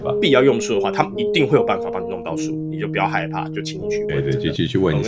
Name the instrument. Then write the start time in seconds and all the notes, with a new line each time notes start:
tuba
0.00 G#3
0.72 G3
1.14 G#3
1.53 A#3
2.27 D#3
3.81 G#3